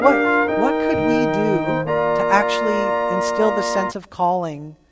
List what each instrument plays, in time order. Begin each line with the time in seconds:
0.00 tuba D4, trombone G4, horn A#4, trumpet F5
0.24 trombone F4
0.47 trombone D#4, tuba D#4, trumpet G5
0.94 tuba D#3
1.64 horn C5
1.84 tuba A#3, trombone F4, horn D5, trumpet A#5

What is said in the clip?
what, what could we do to actually instill the sense of calling